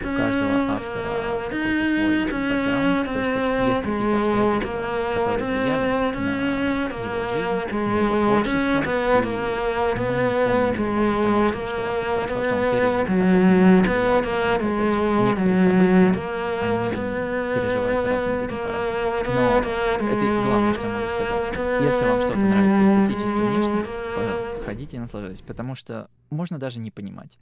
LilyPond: \new Staff \with { instrumentName = "cello" } { \time 4/4 \tempo 4 = 78 cis'4 ais4 dis'4 cis'4 | c'4 gis4 ais4 c'4 | cis'4 ais4 gis4 cis'8 b8 | ais4 b4 gis4 ais4 |
b4 fis4 b8 ais8 gis4 | fis4 ais4 b2 | ais4 b8 ais8 gis4 ais4 | b4 g4 gis4 ais4 | }